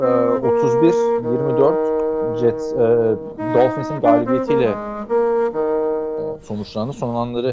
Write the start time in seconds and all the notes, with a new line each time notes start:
0.00 C4
0.41 A#3
1.21 D#3
3.37 D#4
4.02 D4
4.25 C4
4.46 A#3
4.63 G#3
5.08 A#3
5.52 D#3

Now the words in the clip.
31-24 Jets e, Dolphins'in galibiyetiyle e, sonuçlandı. Son anları